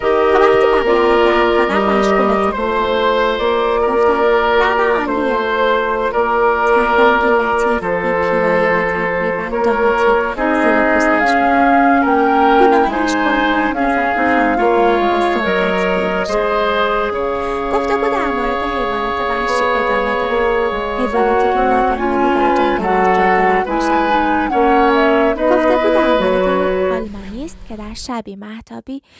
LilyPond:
<<
  \new Staff \with { instrumentName = "flute" } { \time 4/4 \tempo 4 = 71 dis''4 d''4 dis''4 c''4 | d''2 c''4~ c''16 d''8.~ | d''4~ d''16 c''2 cis''8.~ | cis''16 dis''4 f''4 g''4 gis''8.~ |
gis''16 f''2 dis''4.~ dis''16~ | dis''16 f''2.~ f''8.~ | f''4 fis''4 gis''4 fis''4 | gis''4 fis''8 e''8 dis''4 cis''4 | }
  \new Staff \with { instrumentName = "oboe" } { \time 4/4 ais'2. c''4~ | c''8 ais'4. c''4~ c''16 ais'8.~ | ais'4~ ais'16 a'2 ais'8.~ | ais'16 gis'2 ais'4 c''8.~ |
c''16 gis'4 cis''2 c''8.~ | c''16 cis''2.~ cis''8.~ | cis''2~ cis''8 b'8 a'4 | b'4 cis''4 b'2 | }
  \new Staff \with { instrumentName = "clarinet" } { \time 4/4 g'4 f'4 g'4 f'4~ | f'1~ | f'1~ | f'16 dis'4 cis'2 dis'8.~ |
dis'16 cis'8 dis'8 f'4 ais'4 gis'8.~ | gis'1~ | gis'4 fis'4 f'4 fis'4 | e'8 dis'8 cis'4 dis'8 e'8 fis'4 | }
  \new Staff \with { instrumentName = "bassoon" } { \time 4/4 dis4 ais4 g4 a4 | ais2 a4~ a16 ais8.~ | ais4~ ais16 f2 ais8.~ | ais16 c'4 cis'4 ais4 gis8.~ |
gis16 cis'8 c'8 ais8 gis8 fis4 gis8.~ | gis16 cis2~ cis8. b4 | ais8 gis8 ais8 c'8 cis'4 fis4 | gis4 ais4 b4 fis4 | }
>>